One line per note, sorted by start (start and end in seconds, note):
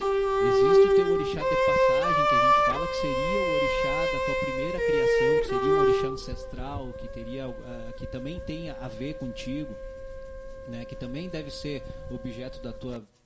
0.00 1.37 G4
1.40 2.03 C5
2.03 2.71 D5
2.74 4.77 C5
4.77 5.45 A#4
5.48 6.15 G4
6.15 12.96 C5